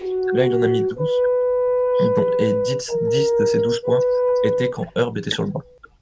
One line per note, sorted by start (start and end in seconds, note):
0.00 0.95 F#4
0.96 2.87 B4
2.88 3.83 A#4
3.83 4.78 B4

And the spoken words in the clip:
Là, il en a mis 12. et 10, 10 de ces 12 points étaient quand Herb était sur le banc.